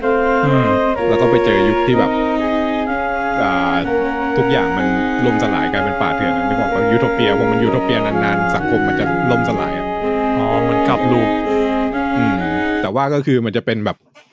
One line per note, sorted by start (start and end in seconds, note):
0.00 0.95 A3
0.00 0.96 C4
0.00 0.95 C5
0.00 0.48 F5
0.49 0.95 D#5
0.95 1.92 A#3
0.95 1.91 F4
0.95 2.38 A#4
0.95 1.90 C#5
1.91 2.87 C4
1.91 2.86 D#4
1.91 2.86 D#5
2.39 3.82 G#4
2.86 3.83 C#4
2.86 4.77 C#4
2.86 3.81 F5
3.83 4.76 A#3
3.83 4.78 A#4
3.83 5.73 F#5
4.76 5.72 C4
4.76 5.72 D#4
4.76 6.68 G#4
5.73 6.19 C#4
5.73 10.01 C#4
5.73 7.63 F5
6.19 6.67 C4
6.68 7.16 A#3
6.68 8.10 A#4
7.16 7.64 G#3
7.64 8.10 F#3
7.64 8.12 D#5
8.10 8.58 F3
8.10 8.57 G#4
8.10 8.59 F5
8.59 9.06 D#3
8.59 9.05 F#4
8.59 9.03 F#5
9.03 9.53 F3
9.03 12.86 G#4
9.03 9.50 F5
9.53 10.00 F#3
9.53 11.92 D#5
10.00 10.48 G#3
10.00 10.49 C4
10.50 10.97 A#3
10.50 10.96 C#4
10.96 11.44 C4
10.96 11.44 D#4
11.44 11.91 G#3
11.44 11.92 C4
11.91 12.86 C#4
11.91 12.37 C#4
11.91 12.39 F5
12.37 12.85 D#4
12.37 12.86 F#5